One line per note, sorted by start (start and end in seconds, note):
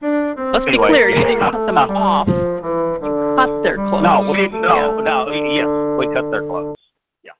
0.01 0.35 D4
0.35 0.73 C4
0.76 1.51 A#3
1.51 1.87 A3
1.87 2.24 G3
2.25 2.61 F3
2.61 2.99 E3
3.00 3.75 D3
3.75 4.50 G3
4.51 5.25 A3
5.25 6.75 D3